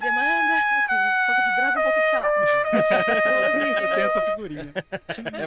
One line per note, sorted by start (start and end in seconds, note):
0.00 0.88 G#5
0.88 1.75 F#5
1.75 2.20 D#5
2.22 2.64 D5
2.64 4.42 D#5